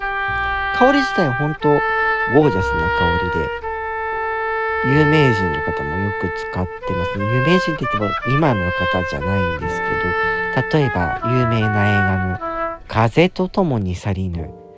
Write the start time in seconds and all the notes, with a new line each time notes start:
0.00 G4
1.60 A4
2.41 A#4
3.61 A4
6.81 B4
7.18 C5
7.82 D5
8.00 E5
8.21 D5
8.43 C5
9.20 B4
9.61 A4
10.80 G#4
10.98 F#4
11.20 E4
11.59 F#4
12.39 E4